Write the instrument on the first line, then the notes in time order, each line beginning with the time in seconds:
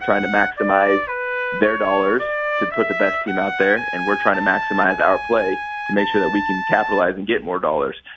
trumpet
0.00 F#5
0.56 D5
1.07 B4
1.62 C#5
2.18 D5
2.71 E5
3.26 F#5
3.76 G#5
4.32 A5
4.88 G#5
5.96 A5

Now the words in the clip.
trying to maximize their dollars to put the best team out there, and we're trying to maximize our play to make sure that we can capitalize and get more dollars.